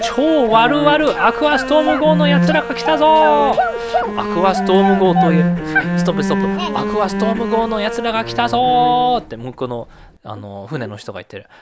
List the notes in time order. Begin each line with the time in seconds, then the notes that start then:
0.00 A#3
0.52 D#3
1.00 A#3
1.52 C4
2.04 F3
2.55 A#3
3.06 A3
3.53 A#3
4.04 G#3
4.54 G3
5.06 F3
5.58 D#3
5.83 F3
6.11 G3
6.59 G#3
7.10 G3
7.38 G#3
7.63 A#3
8.14 A#2
8.62 D#3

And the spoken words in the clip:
超悪々アクアストーム号のやつらが来たぞ。アクアストーム号というはいストップストップ。何アクアストーム号のやつらが来たぞーって向こうのあの船の人が言ってる。